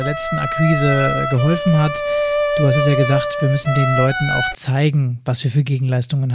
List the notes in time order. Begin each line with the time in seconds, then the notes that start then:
0.00 E5
1.37 D5
3.64 E5
4.07 F#5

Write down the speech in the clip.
der letzten Akquise geholfen hat. Du hast es ja gesagt, wir müssen den Leuten auch zeigen, was wir für Gegenleistungen